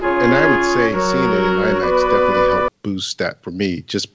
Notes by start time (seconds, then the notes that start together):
0.00 C#3 F4 G#4 C#5
0.90 F#3 F#4 A#4
1.80 B3 B4 D5